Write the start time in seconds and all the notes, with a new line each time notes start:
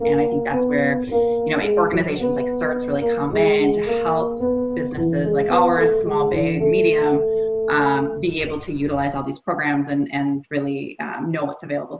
0.00 A#3
0.52 B3
1.11 A#3
1.62 G#3
1.92 F#3
2.19 B3
3.01 A#3
3.32 G#3
3.86 A#3
4.39 B3
4.97 E3
5.23 G#3
5.50 B3
5.77 A3
6.04 G#3
6.32 E3
6.58 A3